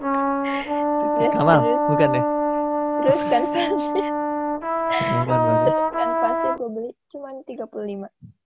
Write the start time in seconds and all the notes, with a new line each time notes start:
0.00 C#4
0.65 D4
4.61 E4
5.29 D#4
5.92 E4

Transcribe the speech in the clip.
Titi. Ya, Kamal terus. bukan ya? Terus kanvasnya bahasa terus kanvasnya gue beli cuma tiga puluh lima.